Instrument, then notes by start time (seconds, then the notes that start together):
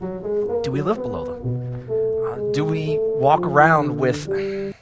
tuba
0.01 F#3
0.22 G#3
0.48 A#3
0.72 F#3
0.95 B3
1.43 B2
1.87 A3
2.34 G#3
2.85 A3
3.34 F3
3.56 E3
3.74 D3
4.26 G3